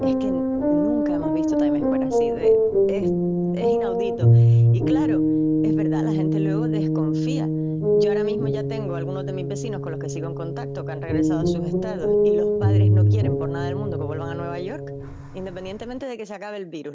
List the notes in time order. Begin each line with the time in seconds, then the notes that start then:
0.00 C4
0.61 D4
1.21 D#4
1.50 D4
1.81 C4
2.11 A#3
2.41 A3
2.73 G3
3.01 F3
3.60 A#3
4.20 A#2
4.82 D#3
7.81 G#3
8.39 C#3
11.09 D#3
11.42 F3
11.71 F#3
12.02 G#3
12.61 G#2
13.22 C#3